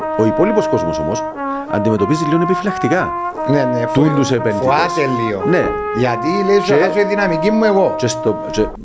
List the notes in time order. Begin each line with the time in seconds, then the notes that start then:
0.00 D#4
1.34 C#4
1.66 D#4
1.97 F4
2.66 F#4
2.99 F4
3.36 D#4
4.01 C#4
4.35 D#4
4.66 F4
5.39 G#4
6.05 F4
6.70 D#4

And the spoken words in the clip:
ο υπόλοιπος κόσμος όμως αντιμετωπίζει λίγο επιφυλακτικά. Ναι, ναι, Τούν φο- τους επενδυτές. Φοάται λίγο. Ναι. Γιατί λέει σου Και- χάσω η δυναμική μου εγώ. Και στο, και,